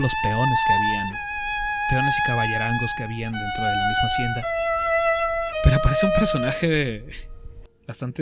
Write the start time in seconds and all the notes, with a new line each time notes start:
0.00 A5
1.12 G#5
3.32 F#5
4.42 E5
5.52 D#5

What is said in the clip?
los peones que habían, peones y caballerangos que habían dentro de la misma hacienda. Pero aparece un personaje bastante